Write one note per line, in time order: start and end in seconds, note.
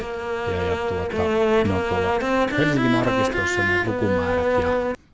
0.00 1.10 A#3
1.12 1.65 A3
1.65 2.20 A#3
2.21 2.48 C4
2.51 2.76 D4
2.76 3.04 E4
3.04 3.32 C4
3.33 3.86 F4
3.86 4.95 B3